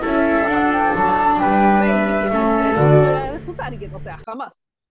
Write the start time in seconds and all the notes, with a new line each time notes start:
0.00 C#4 E4 A4
0.06 E5
0.45 D4 F#5
0.72 G5
0.95 F#3 A5
1.39 G3 B4 G5
1.85 E5
2.30 A3 C#4 A4
2.75 D3 F#4 D5